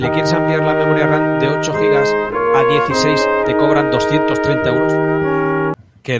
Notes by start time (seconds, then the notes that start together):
0.00 D#3 D#4 G4 A#4
1.72 G#3 G#4 C5
2.31 A#3 F4 A#4 C#5
2.89 C4 D#4 G#4 C5
3.16 C#4
3.44 D#4 A#4
4.60 D#3 G4
5.21 C#4